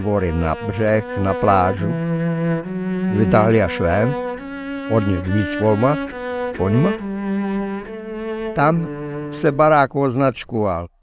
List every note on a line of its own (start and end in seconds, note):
0.00 0.87 A#3
0.90 1.77 B3
1.77 2.63 E3
2.63 3.50 F#3
3.52 4.38 B3
4.38 5.25 C#4
5.27 5.66 D4
5.66 6.09 C#4
6.11 6.54 B3
6.57 6.98 A3
6.98 7.85 G3
7.86 8.73 A3
8.73 9.60 D3